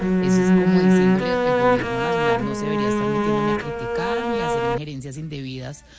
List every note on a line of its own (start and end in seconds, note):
0.00 1.19 F#3
1.19 1.79 B3
1.81 2.39 A#3
2.39 3.59 G#3
3.60 4.78 A#3